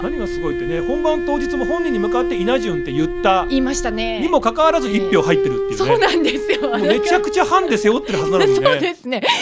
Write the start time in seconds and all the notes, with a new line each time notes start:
0.00 F4
4.63 G4
5.78 G#4
8.11 G4